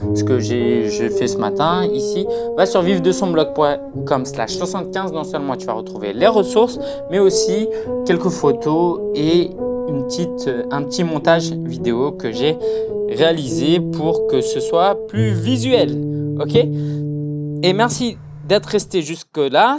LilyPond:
\new Staff \with { instrumentName = "tuba" } { \time 4/4 \tempo 4 = 107 gis,4 gis4 g4 gis4 | ais4 c'4 cis'4 cis4 | fis2. b4 | cis'4 a4 b4 ais4 |
gis8 fis8 b2. | e4 fis4 b8 a8 gis8 fis8 | e4 a2 a,4 | d1 | }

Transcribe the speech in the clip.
ce que j'ai fait ce matin ici, va sur de son blog.com slash 75. Non seulement tu vas retrouver les ressources, mais aussi quelques photos et petite, euh, un petit montage vidéo que j'ai réalisé pour que ce soit plus visuel. Ok? Et merci d'être resté jusque-là.